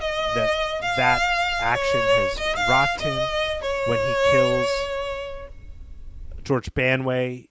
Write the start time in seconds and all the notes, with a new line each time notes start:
0.00 D#5
0.81 F5
1.73 C#5
2.37 D#5
2.55 F5
2.99 D#5
3.61 C#5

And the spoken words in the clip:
that that action has rocked him when he kills George Banway.